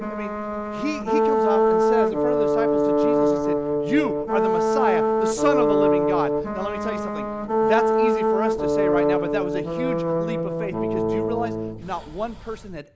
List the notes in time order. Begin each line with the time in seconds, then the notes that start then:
0.00 G#3
1.05 A3
2.11 D3
4.26 A3
5.35 D3
6.43 G#3
7.47 A3
8.57 D3
9.63 E3
10.69 A2